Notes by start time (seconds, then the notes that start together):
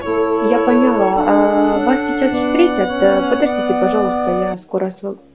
0.00 A3 E4 A4 C#5
1.15 D4 F#5
1.72 C#4
2.31 B3 D5
2.87 C#4 C#5
3.42 B3 D5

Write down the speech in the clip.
Я поняла. А, вас сейчас встретят. Э, Подождите, пожалуйста, я скоро с.